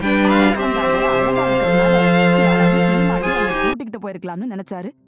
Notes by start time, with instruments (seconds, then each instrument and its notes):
0.00 cello G3, viola D4, violin B4 G5
0.29 violin F5
0.54 cello C4, viola G4, violin C5 E5
1.09 cello C3
1.34 violin F5
1.63 cello F3, viola A4
3.21 cello F4, viola G#4, violin G#5
3.48 cello D#4, viola G4